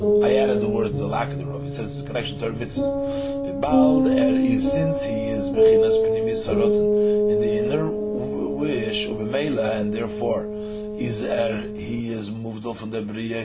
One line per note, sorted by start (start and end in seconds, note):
0.00 0.91 G#3
0.91 2.75 C#3
2.75 3.68 C#4
3.70 4.62 C4
4.63 5.54 C#4
5.54 6.46 A3
6.49 12.00 G#3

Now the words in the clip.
I added the word the lack thereof. It says the connection to Torah mitzvahs. Vibald er is since he is bechinas pnimis harotzen in the inner wish of Bemela, and therefore is er he is moved off from the bria.